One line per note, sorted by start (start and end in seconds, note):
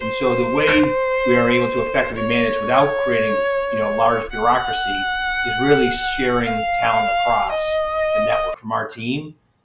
0.00 2.13 C5
2.15 4.29 C#5
4.29 6.43 F#5
6.44 7.50 F5
7.50 8.54 D#5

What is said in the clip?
And so the way we are able to effectively manage without creating, you know, large bureaucracy is really sharing talent across the network from our team